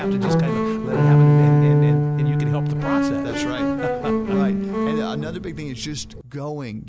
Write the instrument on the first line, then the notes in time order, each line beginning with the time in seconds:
double bass
0.00 G3
0.26 E3
0.46 A3
0.94 D3
2.81 C#4
3.32 D4
3.54 C#4
3.78 B3
4.03 A3
4.25 G3
4.72 A3